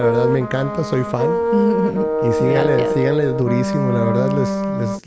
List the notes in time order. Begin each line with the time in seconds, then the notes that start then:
0.00 A#3
0.38 G#3
1.16 A#3
1.93 D#3
3.44 G3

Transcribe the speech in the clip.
verdad me encanta, soy fan. Y síganle, síganle durísimo. La verdad les, les,